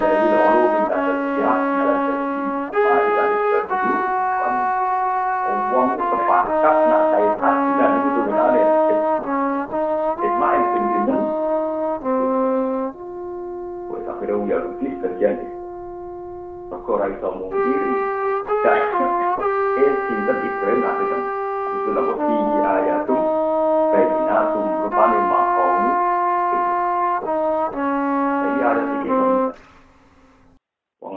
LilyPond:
\new Staff \with { instrumentName = "trombone" } { \time 4/4 \tempo 4 = 65 dis'4 cis'2 gis'4 | fis'2~ fis'8 f'8 dis'4 | cis'4 dis'4 cis'8 dis'8 f'4 | dis'4 c'4 f'2~ |
f'2. g'4 | gis'8 f'8 g'2. | d'4 dis'2 f'4~ | f'4. dis'8 cis'4. c'8 | }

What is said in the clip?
dalil ulu min nasabiyah ila dabi Ismail dan Ibadu bangun. Wong sepakat nak Said Adnan itu turunannya Ismail. Ismail bin Sinten Ibrahim. Wes akhirnya wong Yahudi sebagian Maka ora iso mungkiri jejak eh sinten Ibrahim nanti temu. Itu napa fihi ayatum bayinatum rupane maqamu itu. Jadi ayat ini penting. Wong